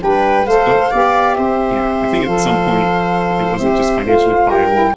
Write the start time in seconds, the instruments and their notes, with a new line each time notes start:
0.00 tuba G3, saxophone D4, viola B4, flute G5
0.45 tuba A3, saxophone A4, viola C5, flute F5
0.91 tuba B3, saxophone G4, viola D5
1.34 tuba C4, viola C5, flute E5
2.24 tuba F3, saxophone A4, flute F5
3.58 tuba C4, saxophone G4, flute E5
4.02 tuba A3, saxophone F4, flute F5
4.49 tuba G3, viola A#4, flute G5
4.71 saxophone E4